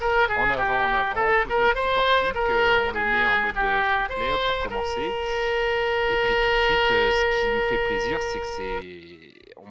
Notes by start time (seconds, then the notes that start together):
0.00 A#4
0.28 G#4
0.57 G4
1.15 A4
1.49 A#4
1.74 C5
2.34 A#4
2.94 G#4
3.55 G4
4.09 C5
4.70 A#4